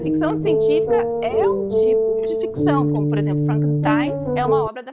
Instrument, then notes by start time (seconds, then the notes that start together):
tuba
0.00 D#3
0.44 A3
0.87 A#3
1.31 A3
1.40 G3
1.70 A3
2.56 D3
3.82 D4
4.04 C#4
4.25 B3
4.44 A3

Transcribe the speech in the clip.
Ficção científica é um tipo de ficção, como, por exemplo, Frankenstein é uma obra da